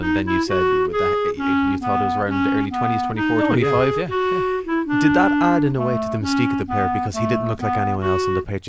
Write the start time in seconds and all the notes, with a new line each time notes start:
0.00 D#4
0.24 E4
0.47 F#4
0.90 G#4
1.35 C#4
1.79 B3
2.27 C#4
2.69 B3
3.14 D#4
3.59 G#4
4.07 F#4
4.63 E4
4.85 D4
5.75 A3
6.20 C#4
6.66 B3
7.12 A3
7.59 B3
7.98 F#4